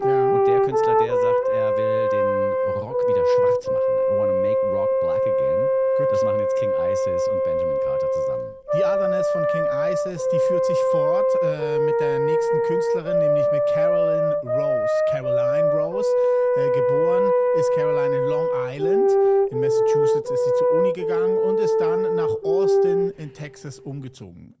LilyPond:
\new Staff \with { instrumentName = "horn" } { \time 4/4 \tempo 4 = 83 g'4 a'8 b'8 c''2 | b'4 c''2.~ | c''1 | d''2 c''2 |
ais'2 d''2 | dis''4 d''4 b'2~ | b'2 g'4 a'4 | b'4 a'2 g'4 | }